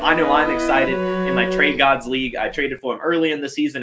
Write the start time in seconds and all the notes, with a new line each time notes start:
0.00 B3 D#4 B4 D#5
0.45 E4
0.86 F#3 F#4 C#5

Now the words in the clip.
I know I'm excited in my Trade Gods League. I traded for him early in the season.